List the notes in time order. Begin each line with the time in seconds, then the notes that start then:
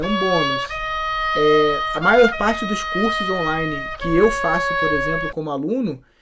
0.02 C#5
0.69 D#5
2.01 F5
2.31 D#5
4.00 C#5